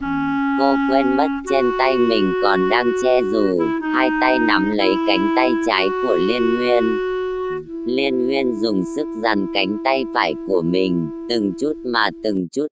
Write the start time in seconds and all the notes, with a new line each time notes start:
0.00 C#4
1.44 F#4
3.56 E4
3.80 D#4
4.76 E4
5.72 F#4
7.61 E4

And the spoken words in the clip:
Cô quên mất trên tay mình còn đang che dù, hai tay nắm lấy cánh tay trái của Liên Huyên. Liên Huyên dùng sức dằn cánh tay phải của mình, từng chút mà từng chút